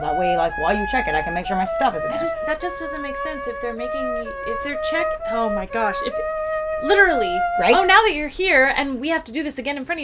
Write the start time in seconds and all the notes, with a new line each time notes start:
0.00 F#5
0.48 G#5
1.42 F#5
1.65 E5
1.89 D#5
2.11 E5
2.35 D#5
2.59 C#5
3.76 D#5
4.24 C#5
4.71 D#5
5.19 E5
5.39 D#5
5.69 C#5
6.10 D#5
7.05 F5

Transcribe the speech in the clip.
That way, like while you check it, I can make sure my stuff is in I there. just that just doesn't make sense if they're making you if they're check. Oh my gosh! If literally, Right? Oh, now that you're here and we have to do this again in front of